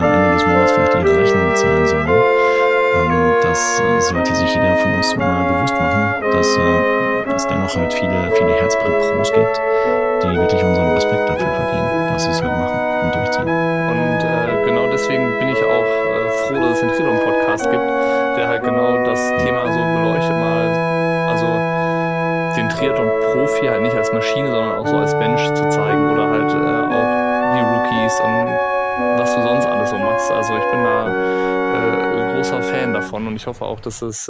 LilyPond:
<<
  \new Staff \with { instrumentName = "trumpet" } { \time 4/4 \tempo 4 = 58 f''4 e''4 f''4 cis''4 | dis''4 f''4 dis''4 e''4~ | e''2 fis''4 gis''4 | fis''4 gis''4 e''2 |
gis''4 fis''4 dis''4 gis''4~ | gis''2 e''2 | fis''2 gis''8 a''4 gis''8~ | gis''2 fis''2 | }
  \new Staff \with { instrumentName = "horn" } { \time 4/4 d''8 c''8 ais'4 c''4 ais'4 | gis'1 | cis''2 b'2~ | b'2. cis''4 |
b'4 cis''4 b'2~ | b'2 cis''2 | a'2 d''4 cis''4 | d''4 cis''8 b'8 ais'2 | }
  \new Staff \with { instrumentName = "trombone" } { \time 4/4 a'4 g'4 f'2 | dis'4 cis'4 c'4 cis'8 dis'8 | e'4 a'4 dis'4 e'4 | dis'4 e'8 dis'8 e'2~ |
e'8 dis'8 cis'4 fis'4 e'4~ | e'1 | d'4 fis'2.~ | fis'4 f'4 cis'2 | }
  \new Staff \with { instrumentName = "tuba" } { \time 4/4 d'4 g4 a4 ais4 | c'4 cis'4 gis4 cis'8 b8 | a8 gis8 a8 b8 a8 gis8 fis8 e8 | b4 e4 gis4 a4 |
e'4 ais4 b4 e4~ | e2 a2 | d4 d'4 b4 cis'4 | b4 cis'4 fis2 | }
>>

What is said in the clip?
am Ende des Monats vielleicht ihre Rechnung bezahlen sollen. Ähm, das äh, sollte sich jeder von uns mal bewusst machen, dass äh, es dennoch halt viele, viele Herzblut-Pros gibt, die wirklich unseren Respekt dafür verdienen, dass sie es halt machen und durchziehen. Und äh, genau deswegen bin ich auch äh, froh, dass es den Triathlon-Podcast gibt, der halt genau das hm. Thema so beleuchtet, mal, also den Triathlon-Profi halt nicht als Maschine, sondern auch so als Mensch zu zeigen oder halt äh, auch die Rookies und was du sonst alles so machst. Also ich bin da äh, großer Fan davon und ich hoffe auch, dass es